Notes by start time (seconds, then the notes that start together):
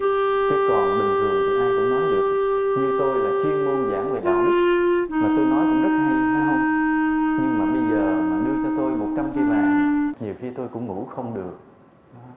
0.00 G4
4.23 F4
5.07 D#4
9.31 D4